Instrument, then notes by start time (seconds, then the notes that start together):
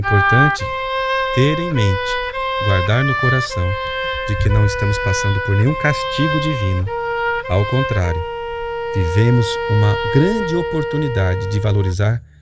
oboe
0.02 G4
0.58 C5
1.74 B4
2.32 C5
2.90 D5
3.50 C5
4.49 B4
5.65 C5
6.86 A#4
7.43 C5
8.02 A#4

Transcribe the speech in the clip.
importante ter em mente, guardar no coração, de que não estamos passando por nenhum castigo divino. Ao contrário, Vivemos uma grande oportunidade de valorizar